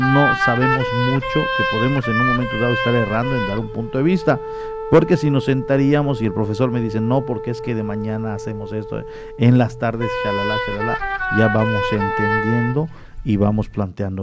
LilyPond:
\new Staff \with { instrumentName = "oboe" } { \time 4/4 \tempo 4 = 150 g'4. a'8 b'4 c''4~ | c''4 d''4 c''2 | b'4 a'2.~ | a'1~ |
a'1~ | a'1~ | a'4 b'2 a'8 g'8 | fis'4 b'4 a'2 | }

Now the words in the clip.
no sabemos mucho, que podemos en un momento dado estar errando en dar un punto de vista? Porque si nos sentaríamos y el profesor me dice, no, porque es que de mañana hacemos esto, en las tardes, shalala, shalala, ya vamos entendiendo y vamos planteando